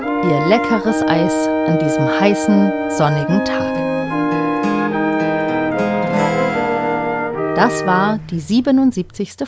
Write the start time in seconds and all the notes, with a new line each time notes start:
0.00 D4 F4 A#4 F5
0.82 D#4 G5
2.46 D4
3.28 C4 C5 G#5
4.09 D4 F4 A#4
4.89 D#4 G5
5.70 G#3 C5 F5
6.10 D4
6.35 C4
6.51 A#3 D4 A#4
7.33 D#3 G4 D#5